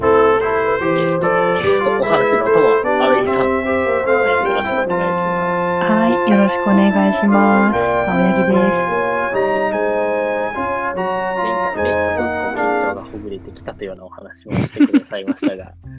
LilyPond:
<<
  \new Staff \with { instrumentName = "trumpet" } { \time 4/4 \tempo 4 = 148 a'4 c''2 d''4~ | d''4 e''4 c''4 d''4 | e''2 f''4 g''4 | a''2.~ a''8 g''8 |
a''2 f''4 g''4~ | g''4 gis''2 ais''4 | gis''2. ais''4~ | ais''4 gis''4 fis''4 f''4 | }
  \new Staff \with { instrumentName = "horn" } { \time 4/4 e'4 a'8 b'8 c''2 | b'8 a'8 b'4 a'4 g'4~ | g'4 c''2 ais'8 c''8~ | c''1~ |
c''4 e''4 a'4 d''4 | c''2 cis''2 | c''2 cis''2~ | cis''4 c''4 ais'4 gis'4 | }
  \new Staff \with { instrumentName = "trombone" } { \time 4/4 c'4 e'4 g'4 a'4 | g'8 f'8 e'2 d'4 | c'4 g'4 c'8 f'4 e'8 | f'1~ |
f'4 e'4 f'2 | e'4 f'2 dis'4~ | dis'2 f'4 fis'4 | f'4 dis'2 d'4 | }
  \new Staff \with { instrumentName = "tuba" } { \time 4/4 a2 e4 f4 | g4 gis4 a4 b4 | c'4. ais8 a4 g8 c'8 | f2. f'4~ |
f'8 e'8 d'8 cis'8 d'8 c'8 ais4 | c'4 f4 ais4 g4 | gis2 cis'4 fis4~ | fis4 gis4 ais2 | }
>>